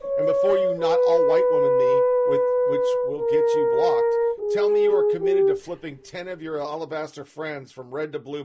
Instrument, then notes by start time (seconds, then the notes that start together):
horn
0.00 C#5
0.77 B4
3.17 A#4
4.37 G#4
5.19 G4